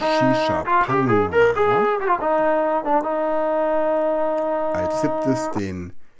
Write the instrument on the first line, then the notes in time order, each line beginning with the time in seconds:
trombone
0.00 D#4
0.65 F4
0.88 G4
1.07 G#4
1.32 A#4
1.55 G#4
2.00 G4
2.07 F4
2.20 D#4
2.84 D4
3.03 D#4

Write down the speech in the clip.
Shisha Pangma. Als siebtes den